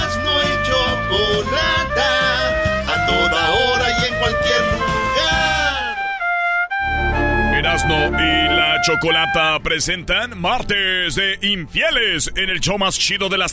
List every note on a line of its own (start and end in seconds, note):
0.00 1.43 D5
1.45 1.89 C5
1.89 2.36 D5
2.37 2.85 D#5
2.89 3.35 F5
3.35 3.82 G5
3.82 4.06 F5
4.08 4.30 D#5
4.30 4.78 D5
4.79 5.26 C5
5.26 5.73 G5
5.74 5.96 G#5
5.96 6.19 G5
6.19 6.67 F5
6.70 7.13 G5
7.13 7.61 G#5
7.63 8.11 G5
8.11 9.07 F5
9.07 9.55 G5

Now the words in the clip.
no y Chocolata. A toda hora y en cualquier lugar. Erasno y la Chocolata presentan Martes de Infieles en el show más chido de las